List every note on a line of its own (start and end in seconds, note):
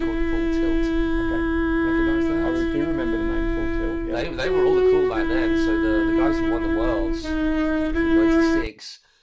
0.00 4.40 E4
4.42 5.13 F#4
5.13 7.23 E4
7.23 7.93 D#4
7.93 8.64 E4